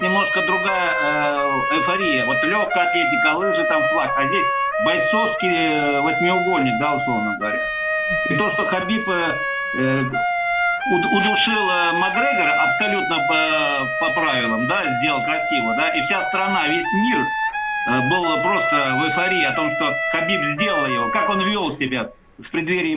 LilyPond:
\new Staff \with { instrumentName = "trumpet" } { \time 4/4 \tempo 4 = 89 dis''4 c''4 cis''4 dis''4 | f''4 dis''4 cis''4 dis''4 | f''2. dis''4~ | dis''4 cis''2 f''4 |
g''4 gis''4 f''4 fis''8 f''8 | dis''2 f''2 | fis''4 a''4 gis''4 e''4 | fis''4 e''4. d''8 cis''4 | }